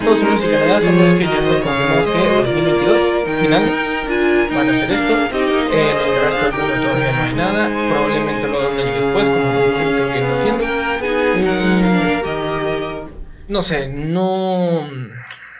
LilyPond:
<<
  \new Staff \with { instrumentName = "violin" } { \time 4/4 \tempo 4 = 147 gis'8 ais'8 c''4 cis''4 dis''4 | f''4 dis''4 d''2 | g''2 gis''4 g''4 | f''4 dis''2~ dis''8 f''8 |
g''2 gis''2~ | gis''4 f''2.~ | f''2 g''4 gis''4 | fis''4 f''4 dis''2 | }
  \new Staff \with { instrumentName = "violin" } { \time 4/4 dis'4 gis'2 ais'8 c''8 | cis''4 c''4 ais'2~ | ais'1~ | ais'8 gis'8 g'4 c''2 |
ais'2 c''2~ | c''4 gis'2.~ | gis'2 ais'4 gis'4 | ais'1 | }
  \new Staff \with { instrumentName = "viola" } { \time 4/4 c'8 cis'8 dis'4 f'4 fis'4 | gis'4. fis'8 f'2 | dis'2 f'4 dis'4 | d'4 dis'4 gis'2 |
g'8 dis'2.~ dis'8~ | dis'4 cis'2.~ | cis'2. dis'4~ | dis'4~ dis'16 d'8. g'2 | }
  \new Staff \with { instrumentName = "cello" } { \time 4/4 gis2 f4 dis4 | cis4 gis4 ais2 | dis4 dis'4 d'4 dis'4 | ais4 c'8 ais8 gis8 ais8 c'8 d'8 |
dis'4 dis4 gis2~ | gis4 cis2. | cis'4 b4 ais4 b4 | fis8 gis8 ais4 dis2 | }
>>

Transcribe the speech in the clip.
Estados Unidos y Canadá son los que ya están confirmados que 2022, finales, van a hacer esto. En el resto del mundo todavía no hay nada. Probablemente lo hagan un año después, como normalmente lo vienen haciendo. Eh, no sé, no...